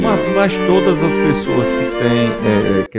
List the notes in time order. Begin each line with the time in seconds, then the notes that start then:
0.00 A3 D#4 F#4 C5
0.25 G3 G4
0.48 F#3 D4 A4 D5
0.71 D3 C5
0.95 G3 G4 A#4
1.42 A3 C4 F4 C5
1.90 A#3 D5
2.15 A3
2.38 G3 A#4 D#5
2.62 D#3 G4 D5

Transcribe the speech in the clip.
Marcos, mas todas as pessoas que têm, é, é que